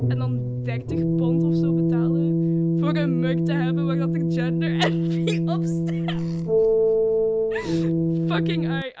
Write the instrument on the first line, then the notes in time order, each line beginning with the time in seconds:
tuba
0.00 B2
0.89 E3
6.46 A3
7.64 E3